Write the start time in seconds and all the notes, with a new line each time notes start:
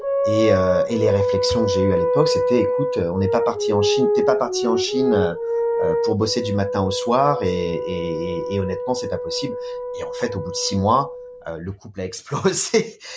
0.00 C#5
0.89 B4
3.13 A#4
3.53 G#4
4.43 F#4
4.86 G#4
5.31 A#4
6.18 B4